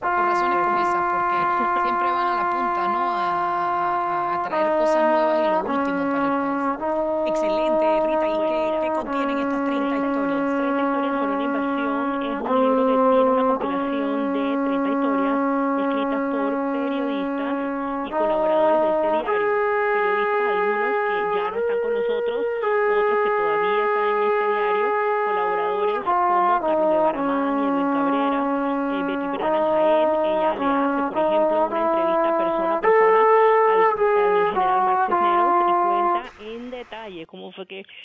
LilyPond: \new Staff \with { instrumentName = "trombone" } { \time 4/4 \tempo 4 = 53 f'1 | dis'4 cis'4 dis'2 | cis'2. c'4 | cis'1 |
dis'4 gis'2 ais'4 | gis'2. f'8 dis'8 | cis'2 dis'4 cis'8 dis'8 | e'4 a'4 gis'8 fis'8 f'4 | }